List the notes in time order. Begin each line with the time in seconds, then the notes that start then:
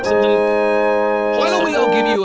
0.00 G#3 D#4 C5 G#5
1.71 A#3 D4 A#4 G5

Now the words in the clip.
Something. why don't we all give you